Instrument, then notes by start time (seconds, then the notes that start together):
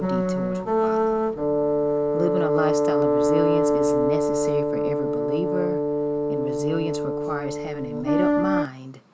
bassoon
0.00 F#3
0.65 A3
1.36 D3
8.04 D4